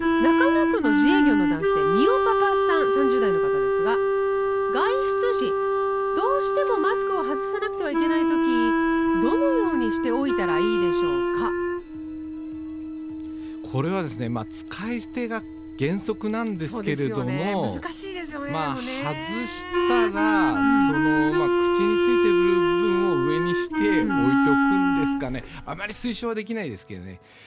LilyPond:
\new Staff \with { instrumentName = "clarinet" } { \time 4/4 \tempo 4 = 76 e'4 d'4 g'2~ | g'1~ | g'2 e'2~ | e'4 f'2 dis'4~ |
dis'1~ | dis'1~ | dis'4 f'8 dis'8 cis'8 dis'8 f'4~ | f'2 dis'8 cis'4. | }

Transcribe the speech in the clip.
中野区の自営業の男性みおパパさん30代の方ですが 外出時どうしてもマスクを外さなくてはいけない時どのようにしておいたらいいでしょうか？これはですね、まあ、使い捨てが原則なんですけれども、ね、難しいですよね,、まあ、外したら、うん、そのまあ、口についてる部分を上にして置いておくんですかね、うん、あまり推奨はできないですけどね。